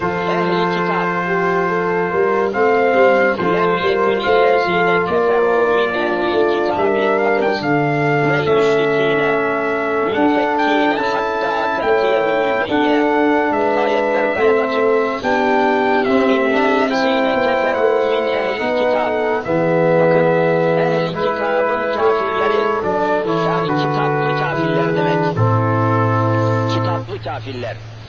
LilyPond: <<
  \new Staff \with { instrumentName = "trumpet" } { \time 4/4 \tempo 4 = 71 c''2. f''4 | c''4 f''4 d''2 | e''8 f''16 g''16 f''4 e''2 | fis''8 g''8 a''4 g''4 fis''4 |
e''2 g''4 e''4 | g''4 fis''2 e''4~ | e''4 b'4 cis''4 d''8 cis''8 | b'2 a'2 | }
  \new Staff \with { instrumentName = "horn" } { \time 4/4 a'4. g'8 a'8 ais'8 c''4 | a'8 ais'8 c''8 a'8 ais'4 f'4 | ais'4 a'2.~ | a'2 cis''4 a'4 |
b'4 a'4 g'2 | c''2 b'8 a'8 gis'4~ | gis'4 b'4 a'2~ | a'4 gis'4 e'2 | }
  \new Staff \with { instrumentName = "trombone" } { \time 4/4 f'2. c'4 | f'2. d'4~ | d'2 cis'2 | d'4 e'2 d'4~ |
d'4 c'4 d'4 c'8 d'8 | e'2 dis'4 b4~ | b4 e'2 d'8 e'8 | fis'4 e'8 d'8 c'2 | }
  \new Staff \with { instrumentName = "tuba" } { \time 4/4 f2~ f8 g8 a8 g8 | f8 g8 a8 f8 ais4. a8 | g4 d4 a2 | d'4 cis'4 a4 d'4 |
gis4 a4 b4 c'4~ | c'8 b8 a4 b4 e4~ | e4 gis4 a8 gis8 fis8 e8 | d4 e4 a,2 | }
>>